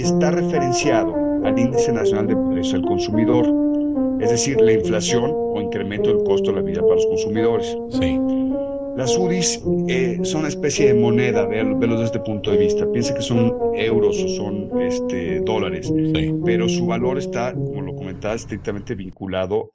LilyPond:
\new Staff \with { instrumentName = "tuba" } { \time 4/4 \tempo 4 = 106 f4 f'8 e'8 d'8 c'8 ais8 g8 | c'4 f'8 dis'8 d'4 c'8 ais8 | a8 f8 ais4. gis8 g4 | a4 ais4 c'4 cis'4 |
ais4 f4 fis4 gis4 | ais8 c'8 cis'4 gis4 cis'8 b8 | ais8 gis8 fis4 b4 fis4 | dis4 f4 fis4 cis4 | }